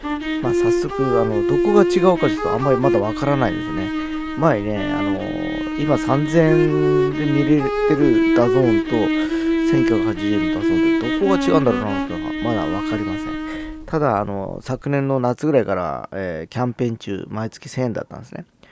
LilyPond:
\new Staff \with { instrumentName = "viola" } { \time 4/4 \tempo 4 = 139 d'8 dis'8 f'4 g'4 f'4~ | f'4 dis'8 gis'8 g'8 f'8 dis'4~ | dis'2. d'4 | dis'2. f'8 fis'8~ |
fis'8 dis'4 gis'4 e'4 fis'8 | e'8 dis'4 e'2 dis'8~ | dis'8 e'4 dis'8 cis'4 b8 cis'8 | dis'1 | }